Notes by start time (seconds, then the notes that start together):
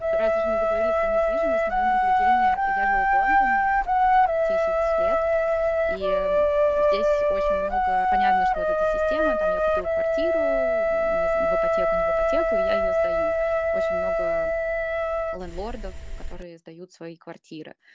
0.00 E5
1.69 F#5
2.55 G5
3.86 F#5
4.26 E5
6.00 D5
7.69 F#5
8.53 D#5
9.83 E5